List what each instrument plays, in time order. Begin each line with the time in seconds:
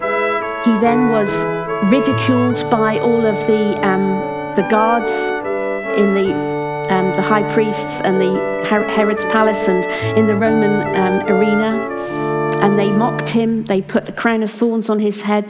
0.00 tuba G#3, trombone E4, horn B4, trumpet E5
0.39 tuba A3, horn A4, trumpet C#5
0.83 tuba D3, trombone F#4, trumpet B4
1.22 tuba E3, trombone E4, horn G#4
1.65 tuba A3, horn A4, trumpet C#5
2.10 tuba A2
2.49 tuba D3, trombone D4, trumpet F#5
3.76 tuba D4
4.19 tuba C#4
4.57 tuba B3, horn B4, trumpet G5
4.99 tuba A3, horn F#4, trumpet F#5
5.40 tuba G3, horn B4, trumpet E5
5.82 tuba A3, trombone C#4, horn A4
6.24 tuba D3, trombone D4, trumpet F#5
7.52 tuba D4
7.71 tuba C#4
7.91 tuba B3, horn B4
8.13 tuba A3
8.32 tuba G3, trumpet E5
8.75 tuba A3, trombone C#4, horn A4
8.92 tuba G3
9.16 tuba F#3, trombone D4, trumpet D5
9.36 tuba G3, trumpet E5
9.57 tuba A3
10.00 tuba A2, trombone C#4
10.42 tuba D3, trombone D4, trumpet F#5
10.84 tuba G3, horn A#4, trumpet E5
10.93 trumpet G5
11.23 tuba A3, horn A4, trumpet F5
11.67 trombone C#4, horn G4, trumpet E5
11.85 horn F4, trumpet D5
12.07 tuba D3, trombone A3